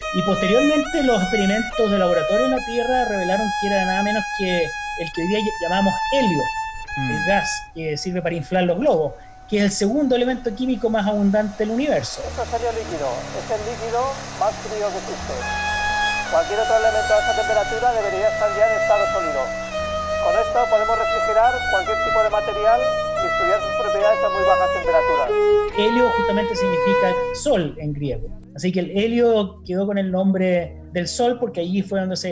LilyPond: \new Staff \with { instrumentName = "violin" } { \time 4/4 \tempo 4 = 70 dis''4 fis''4 dis''4 gis''4~ | gis''2 a''2 | gis''4 fis''2.~ | fis''1~ |
fis''2 gis''4 fis''4~ | fis''4 e''2 dis''4 | e''4 fis''8 e''8 dis''4 e''8 dis''8 | cis''4 b'8 gis'8 ais'4 b'4 | }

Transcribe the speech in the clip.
Y posteriormente los experimentos de laboratorio en la Tierra revelaron que era nada menos que el que hoy día llamamos helio, el mm. gas que sirve para inflar los globos que es el segundo elemento químico más abundante del universo. Eso sería líquido, es el líquido más frío que existe. Cualquier otro elemento a esa temperatura debería estar ya en estado sólido. Con esto podemos refrigerar cualquier tipo de material y estudiar sus propiedades a muy bajas temperaturas. Helio justamente significa sol en griego. Así que el helio quedó con el nombre del sol porque allí fue donde se